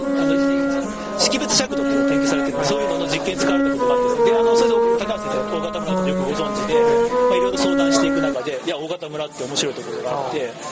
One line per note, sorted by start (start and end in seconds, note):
0.00 0.83 C#4
0.83 1.66 G#3
1.69 2.50 C#4
2.50 3.33 C#3
3.34 3.76 C#4
3.77 4.16 B3
4.16 4.99 A#3
5.02 5.85 G#3
5.86 6.28 F#3
6.28 6.70 G#3
6.70 7.08 A#3
7.08 7.50 B3
7.52 8.34 C#4